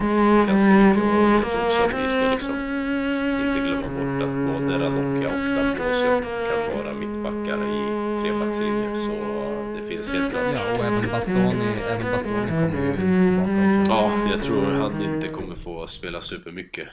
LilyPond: \new Staff \with { instrumentName = "cello" } { \time 4/4 \tempo 4 = 125 gis4 g4 gis4 ais4 | c'4 cis'2. | cis2. cis'4 | b4 ais4 gis2~ |
gis1~ | gis4 cis'8 b8 ais8 gis8 ais8 fis8 | gis8 ais8 b8 gis8 e8 cis8 fis4 | g4 gis4 cis4 dis4 | }